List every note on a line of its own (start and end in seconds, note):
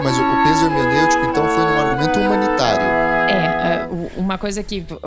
0.00 0.69 C#4
0.00 1.97 E4
0.00 0.65 C#5
0.00 0.68 A5
0.68 1.33 B3
0.68 1.32 G#4
0.68 1.31 G#5
1.31 1.97 A3
1.31 1.97 C#5
1.31 2.60 F#5
1.97 2.61 B3
1.97 2.62 D#4
1.97 2.29 B4
2.30 2.62 A4
2.61 3.92 E3
2.61 3.92 B3
2.61 3.91 G#4
2.61 3.90 E5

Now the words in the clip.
Mas o peso hermenêutico, então, foi num argumento humanitário. É, é uma coisa que